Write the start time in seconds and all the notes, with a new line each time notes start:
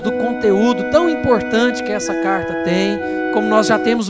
0.00 B3 D#4 B4 F#5
1.99 E4 G#5
2.98 D#4 F#4 F#5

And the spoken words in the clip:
do conteúdo tão importante que essa carta tem, como nós já temos